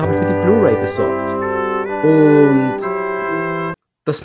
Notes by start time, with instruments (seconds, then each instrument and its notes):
0.01 tuba G2, trombone B3, horn D4, trumpet G4
0.94 tuba G3, trombone C4, horn E4
1.40 horn F#4, trumpet A4
1.85 trombone D4, horn G4, trumpet B4
2.80 tuba F#3, trombone E4, trumpet C5
3.27 tuba E3